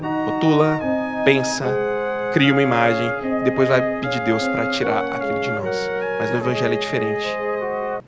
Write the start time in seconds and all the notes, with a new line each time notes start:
0.00 D#4 F#4 D#5 A#5
0.80 C4 D#4 G#5
1.61 G#3 G#4 C5 F#5
2.39 C#4 C#5 F5
3.22 C4 D#5
4.02 C#4 C#5 F5
4.39 C4
4.80 A#3 C#4 F#5
5.20 G#3 F5
5.60 F#3 A#4 F#5
6.01 G#5
6.40 G#3 G#4 D#5
7.22 C5
7.60 F#4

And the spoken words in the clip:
rotula, pensa, cria uma imagem e depois vai pedir Deus para tirar aquilo de nós. Mas no Evangelho é diferente.